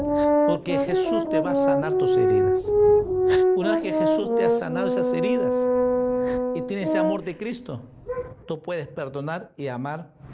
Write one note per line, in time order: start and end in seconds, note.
0.00 0.60 D4
0.66 0.86 C#4
0.86 1.05 F#4
1.05 1.25 E4
1.25 1.43 D#4
1.43 1.83 C#4
1.83 2.63 F#4
2.64 3.04 G#4
3.05 3.61 F#4
3.61 3.81 E4
3.82 4.22 D#4
4.22 4.62 A#3
4.62 6.81 B3
6.81 7.21 D#4